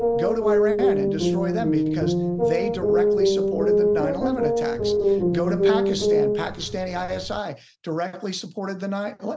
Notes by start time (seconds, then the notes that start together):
0.00 A#3
0.40 G#3
0.78 G3
1.19 F3
1.59 D#3
2.00 F3
2.38 A#3
2.81 G#3
3.17 G3
3.58 G#3
4.00 C#4
4.20 C4
4.38 A#3
4.78 G#3
4.99 G3
5.20 F3
5.58 G3
6.00 G#3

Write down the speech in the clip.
go to Iran and destroy them because they directly supported the 9 11 attacks. Go to Pakistan, Pakistani ISI directly supported the 9